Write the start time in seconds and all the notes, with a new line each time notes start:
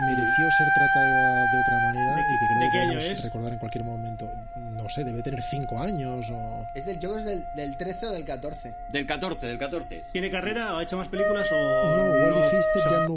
0.00 G5
1.94 G#5
2.89 F5
11.15 D#5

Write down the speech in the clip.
mereció ser tratada de otra manera ¿De qué- y que creo que podemos recordar en cualquier momento. No sé, debe tener cinco años o... Es del, yo creo que es del, del 13 o del 14. Del 14, del 14. es. ¿Tiene carrera o ha hecho más películas o No, Wally no? O sea, ya no